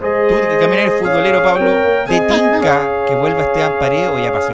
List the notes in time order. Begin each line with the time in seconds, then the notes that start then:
0.00 G#3 G#4 C5 D#5
1.04 C#4 C#5 F5
1.54 C4 A#4 G5
1.83 A#3
2.06 C4 G#4 D#5 G#5
2.59 C#4 C#5 F5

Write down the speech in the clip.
Tú que también eres futbolero, Pablo, ¿te tinca que vuelva Esteban Paredes o ya pasó